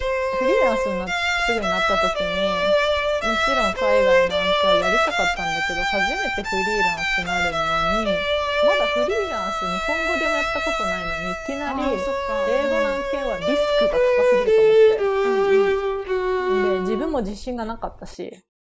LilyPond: \new Staff \with { instrumentName = "violin" } { \time 4/4 \tempo 4 = 112 c''2 f''4 e''4 | d''2 e''4 c''4 | d''4 e''8 f''8 g''2 | a''4 g''8 f''8 e''4 d''4~ |
d''4 e''2.~ | e''2 cis''2~ | cis''4 d''4 b'4 a'4 | g'2 fis'2 | }